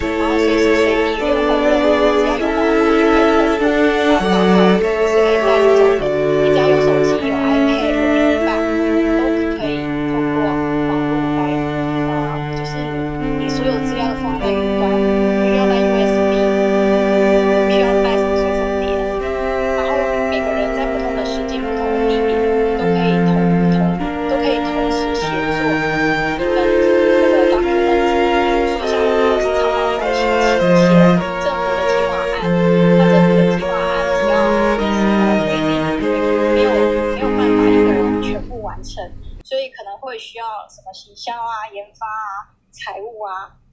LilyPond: <<
  \new Staff \with { instrumentName = "violin" } { \time 4/4 \tempo 4 = 50 cis''4 d''4 e''4 fis''4 | e''4 d''4 e''2 | fis''1 | d''1 |
e''2 f''2~ | f''4 g''4 c''4 f''4 | dis''4 f''8 dis''8 cis''4 c''4 | cis''4 dis''4 c''4 gis'4 | }
  \new Staff \with { instrumentName = "violin" } { \time 4/4 a'4. gis'8 a'4. d''8 | cis''4 a'2.~ | a'1 | g'1~ |
g'2 a'2 | ais'2 a'4 ais'4 | a'8 ais'8 c''4 ais'4 a'4 | ais'2 gis'4 dis'4 | }
  \new Staff \with { instrumentName = "viola" } { \time 4/4 e'4 d'4 e'4 d'8 a'8~ | a'8 g'8 fis'4 cis'8 d'8 e'4 | d'2. c'4 | b1 |
c'1 | d'4 dis'4 f'2 | fis'4 f'2.~ | f'4 dis'2 c'4 | }
  \new Staff \with { instrumentName = "cello" } { \time 4/4 a4 b4 cis'4 d'8 fis8 | a4 d4 a2 | d1 | g1 |
c'4 ais4 a4 f4 | ais4 dis4 dis'4 cis'4 | c'8 ais8 a8 f8 ais4 f4 | ais8 gis8 g8 dis8 gis4 gis,4 | }
>>